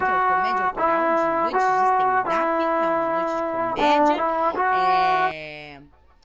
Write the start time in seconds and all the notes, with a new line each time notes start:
0.00 F#4
0.78 E4
1.52 F#4
2.25 E4
3.79 D4
4.17 E4
4.55 F#4